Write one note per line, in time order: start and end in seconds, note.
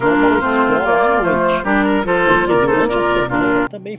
0.00 0.41 A#3
0.00 0.40 D4
0.00 1.64 F4
0.00 0.40 A#4
0.40 0.84 A3
0.40 0.81 C4
0.40 0.81 C5
0.83 1.22 A#3
0.83 1.24 D5
1.22 1.63 F3
1.22 1.63 A3
1.22 1.64 C5
1.64 2.05 G3
1.64 2.04 D4
1.64 1.84 G4
1.64 2.05 A#4
1.85 2.05 A#4
2.04 2.46 F3
2.04 2.65 F4
2.04 2.47 A4
2.04 2.47 C5
2.47 3.27 A#3
2.47 2.67 A#4
2.47 2.67 D5
2.67 2.87 D#4
2.67 2.87 A4
2.67 2.87 C5
2.88 3.28 F4
2.88 3.29 A#4
2.88 3.29 D5
3.27 3.67 A#2
3.27 3.67 D4
3.27 3.67 F4
3.27 3.67 A#4